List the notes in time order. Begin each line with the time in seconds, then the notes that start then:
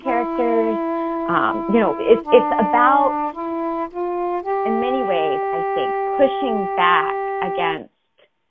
0.02 E4
2.22 D4
3.32 E4
3.90 F4
4.42 G4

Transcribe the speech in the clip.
characters. Um, you know, it's it's about, in many ways, I think, pushing back against